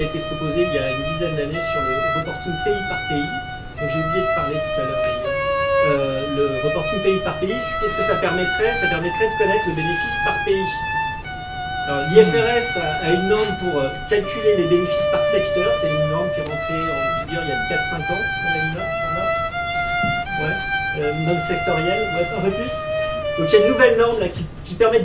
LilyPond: \new Staff \with { instrumentName = "violin" } { \time 4/4 \tempo 4 = 80 dis''2 e''4 fis''4~ | fis''4 e''4 dis''4 cis''4 | dis''2 e''4 fis''8 g''8 | a''4 gis''4 a''4 fis''4~ |
fis''2. d''4~ | d''2 e''4 fis''4 | g''4 e''4 f''4 g''4 | f''2 dis''4 d''4 | }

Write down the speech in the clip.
a été proposée il y a une dizaine d'années sur le reporting pays par pays, dont j'ai oublié de parler tout à l'heure d'ailleurs euh, le reporting pays par pays, qu'est-ce que ça permettrait? Ça permettrait de connaître le bénéfice par pays. L'IFRS a, une norme pour euh, calculer les bénéfices par secteur. C'est une norme qui est rentrée en vigueur il y a 4-5 ans, Madalina Ouais. Euh, norme sectorielle, ouais, un peu plus. Donc il y a une nouvelle norme là, qui, permet de